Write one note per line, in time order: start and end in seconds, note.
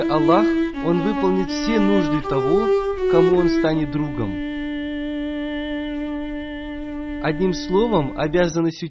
0.00 0.73 E4
0.73 1.47 C#4
1.47 2.21 D4
2.23 2.97 G4
2.97 3.34 F#4
3.35 3.71 E4
3.71 8.52 D4